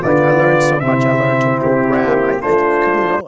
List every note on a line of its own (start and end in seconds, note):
0.00 0.82 D3
0.00 0.81 B3
0.00 0.80 F4
0.00 0.80 D5
0.80 1.62 C3
0.80 2.41 C4
0.80 2.41 E4
0.80 1.60 E5
1.61 2.04 C4
1.61 2.41 G4
2.04 2.43 A#3
2.41 3.21 A3
2.41 3.21 D4
2.41 3.21 F4
2.41 3.21 C5